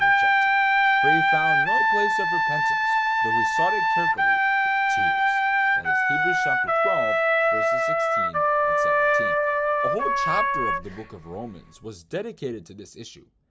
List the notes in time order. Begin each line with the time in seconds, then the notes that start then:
0.00 G5
1.66 A5
4.17 G5
5.84 F#5
6.67 E5
8.33 D5
9.98 C#5